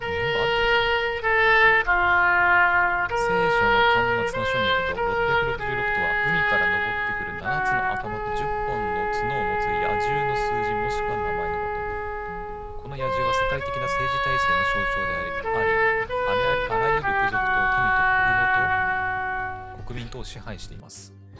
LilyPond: \new Staff \with { instrumentName = "oboe" } { \time 4/4 \tempo 4 = 97 ais'2 a'4 f'4~ | f'4 ais'2 c''4 | ais'4 gis'2. | fis'4 gis'2.~ |
gis'1~ | gis'4 c''4 cis''2~ | cis''4 a'4 b'4 a'8 g'8 | fis'1 | }